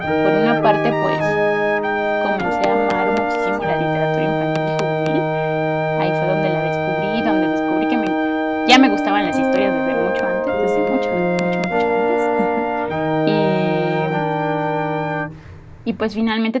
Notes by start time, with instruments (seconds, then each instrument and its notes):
0.00 tuba D#3, trombone A#4, horn D#5, trumpet G5
0.59 trombone G4, trumpet G#5
0.92 trumpet A#5
1.19 tuba G#3, trombone D#4, trumpet G#5
1.82 trumpet G5
2.39 tuba A#3, trombone D4, horn A#4, trumpet F5
3.60 tuba D#3, trombone D#4, trumpet G5
7.20 tuba D#4
8.70 tuba D4
9.30 tuba C4, horn C5
9.91 tuba A#3
10.47 tuba G#3, trumpet F5
11.11 tuba F3
11.69 tuba A#3, trombone D4, horn A#4
12.88 tuba D#3, trombone D#4, trumpet G5
14.11 trombone D4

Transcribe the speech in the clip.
Por una parte, pues comencé a amar muchísimo la literatura infantil y juvenil Ahí fue donde la descubrí, donde descubrí que ya me gustaban las historias desde mucho antes, desde mucho, mucho, mucho antes. y, y pues finalmente